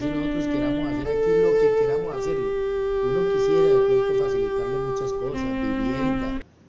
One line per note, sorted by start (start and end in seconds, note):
0.00 1.04 D4
1.04 2.11 A4
2.12 5.32 G4
5.32 6.39 C4